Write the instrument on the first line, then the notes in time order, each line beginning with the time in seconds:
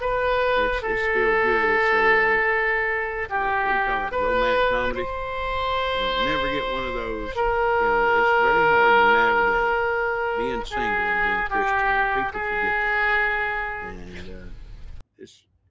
oboe
0.00 B4
0.82 A4
3.29 G4
4.11 B4
4.94 C5
7.35 A#4
10.70 G#4
11.50 G4
12.33 G#4